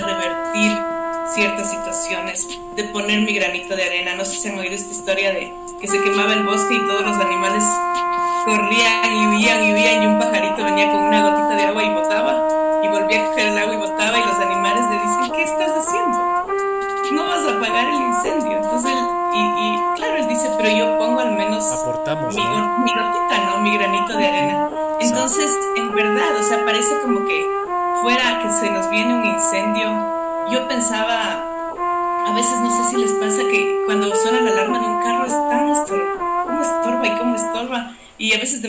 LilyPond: \new Staff \with { instrumentName = "trombone" } { \time 4/4 \tempo 4 = 51 e'2 f'2~ | f'4 g'4 f'2 | dis'4 d'4 dis'2 | f'4 dis'8 f'8 g'4 f'8 dis'8 |
f'4 dis'2 f'4~ | f'8 d'8 dis'8 g'8 gis'4 g'8 f'8 | e'2. f'4 | g'4 a'8 f'8 d'8 g'16 f'16 e'4 | }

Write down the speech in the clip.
revertir ciertas situaciones, de poner mi granito de arena. No sé si han oído esta historia de que se quemaba el bosque y todos los animales corrían y huían y huían y un pajarito venía con una gotita de agua y botaba y volvía a coger el agua y botaba y los animales le dicen, ¿qué estás haciendo? no vas a apagar el incendio. Entonces, y, claro, él dice, pero yo pongo al menos Aportamos, mi, ¿no? mi gotita, ¿no? Mi granito de arena. Entonces, en verdad, o sea, parece como que fuera que se nos viene un incendio. Yo pensaba, a veces no sé si les pasa que cuando suena la alarma de un carro es tan estorba, cómo estorba y cómo estorba, y a veces de